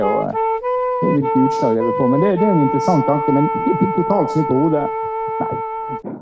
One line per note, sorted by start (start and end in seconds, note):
0.00 0.26 G#4
0.32 0.60 A4
0.60 1.19 B4
1.19 1.76 A4
1.76 2.34 B4
2.34 6.01 A4